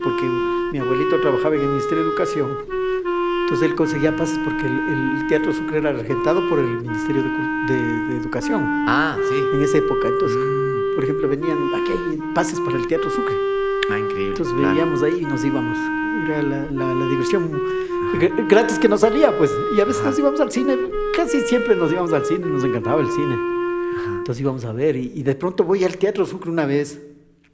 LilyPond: \new Staff \with { instrumentName = "clarinet" } { \time 4/4 \tempo 4 = 79 f'4 fis'4 gis'4. fis'8 | f'4 dis'2. | f'4 dis'2 d'4 | g'2. f'4 |
dis'8 f'8 g'2 f'4 | dis'2 f'4 fis'8 f'8 | dis'4 gis'2 fis'8 gis'8 | ais'4 gis'8 fis'8 f'2 | }